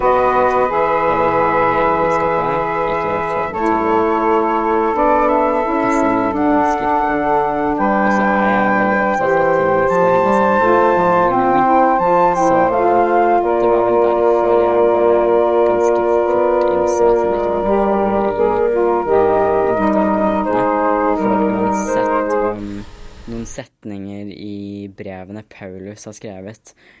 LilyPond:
<<
  \new Staff \with { instrumentName = "flute" } { \time 4/4 \tempo 4 = 85 dis''4 e''2.~ | e''4 cis''2 d''8 e''8~ | e''4 fis''2 g''4~ | g''2 a''2 |
g''4 a''8 g''8 f''4 d''4~ | d''1~ | d''2. dis''4~ | dis''4 c''4 ais'4 c''4 | }
  \new Staff \with { instrumentName = "saxophone" } { \time 4/4 b'1~ | b'4 a'2.~ | a'2. b'4~ | b'4 c''2.~ |
c''2. ais'4~ | ais'1~ | ais'1~ | ais'4 gis'4 ais'4. gis'8 | }
  \new Staff \with { instrumentName = "saxophone" } { \time 4/4 fis'4 gis'2.~ | gis'4 e'2 d'4 | e'4 d'2.~ | d'4 g'2 f'4~ |
f'8 e'8 f'8 e'8 f'2~ | f'1~ | f'4 g'4 gis'8 f'8 g'4 | dis'1 | }
  \new Staff \with { instrumentName = "bassoon" } { \time 4/4 b4 e2.~ | e4 a2 b4 | cis'4 d'4 d4 g4~ | g4 e4 f8 g8 a8 f8 |
c'4 f4 a4 ais4~ | ais2. b4 | ais8 gis8 g4 ais4 dis4 | g4 gis4 g4 gis4 | }
>>